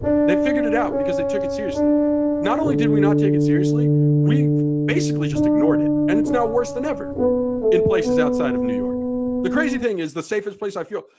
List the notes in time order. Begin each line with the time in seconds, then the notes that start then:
0.02 D4
0.90 C#4
1.74 D4
2.65 D3
5.34 D4
6.26 C#4
7.18 B3
7.61 A3
8.04 B3